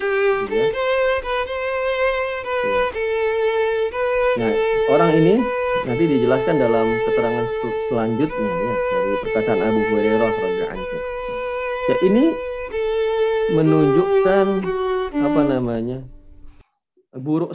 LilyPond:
\new Staff \with { instrumentName = "violin" } { \time 4/4 \tempo 4 = 123 g'4 a'8 c''4 b'8 c''4~ | c''4 b'4 a'2 | b'4 a'2 b'4 | a'1~ |
a'4 b'2 a'4~ | a'2 b'2~ | b'2 a'2 | g'2 fis'4 d'4 | }